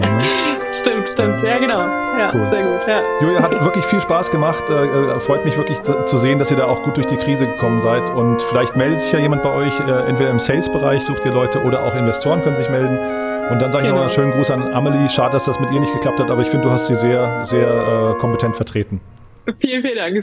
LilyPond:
<<
  \new Staff \with { instrumentName = "trumpet" } { \time 4/4 \tempo 4 = 103 c''4 d''4 e''4 f''4 | g''4 a''4 f''4 d''4~ | d''4 dis''4 f''2 | dis''2 cis''4 dis''4 |
f''4 fis''4 gis''2 | f''4 fis''4 gis''8 fis''8 f''4 | dis''4 gis''2 ais''8 gis''8 | fis''4 f''4 dis''4 cis''4 | }
  \new Staff \with { instrumentName = "horn" } { \time 4/4 g'2 c''4. b'8 | c''2. ais'4~ | ais'2 c''4 ais'4~ | ais'4 a'4 ais'4 gis'4~ |
gis'4 ais'4 gis'4 c''4 | cis''2 dis''4. cis''8 | c''4 dis''4 cis''8 b'8 ais'4~ | ais'2 c''4 ais'4 | }
  \new Staff \with { instrumentName = "trombone" } { \time 4/4 e'4 g'2 f'4 | e'4 f'2.~ | f'4 dis'4 c'4 cis'4 | dis'4 f'2 dis'4 |
cis'2 dis'4 gis'4~ | gis'4 ais'4 gis'2~ | gis'4. fis'8 f'2 | dis'4. d'8 c'8 f'4. | }
  \new Staff \with { instrumentName = "tuba" } { \time 4/4 c'4 b4 c'4 d'4 | c'8 ais8 a2 ais4 | gis4 g4 a4 ais4 | c'4 f4 ais4 c'4 |
cis'4 ais4 c'4 gis4 | cis'4 c'8 ais8 c'4 cis'4 | gis4 c'4 cis'4 d'4 | dis'4 ais4 a4 ais4 | }
>>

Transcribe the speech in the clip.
Ne? stimmt, stimmt. Ja. ja, genau. Ja, cool. sehr gut. Ja. Julia hat wirklich viel Spaß gemacht. Äh, äh, freut mich wirklich zu sehen, dass ihr da auch gut durch die Krise gekommen seid. Und vielleicht meldet sich ja jemand bei euch, äh, entweder im Sales-Bereich sucht ihr Leute oder auch Investoren können sich melden. Und dann sage ich genau. noch einen schönen Gruß an Amelie. Schade, dass das mit ihr nicht geklappt hat, aber ich finde, du hast sie sehr, sehr äh, kompetent vertreten. Vielen, vielen Dank.